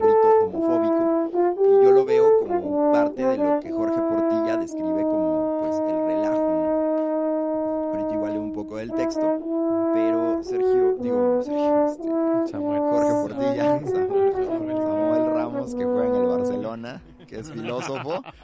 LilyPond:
\new Staff \with { instrumentName = "horn" } { \time 4/4 \tempo 4 = 115 a'4 e'4. f'8 g'4 | a'8. f'16 d'4 c'8 d'8 e'4~ | e'4 dis'2.~ | dis'1~ |
dis'4 e'8 dis'8 e'2 | fis'4 b4 d'4 e'4 | d'4. cis'8 d'8 fis'8 g'8 fis'16 e'16 | dis'4.~ dis'16 cis'16 b2 | }